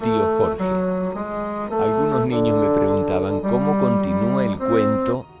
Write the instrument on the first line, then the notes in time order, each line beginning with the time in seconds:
bassoon
0.00 A3
0.58 F#3
1.14 G#3
1.69 A3
2.30 D3
3.42 G3
4.58 C4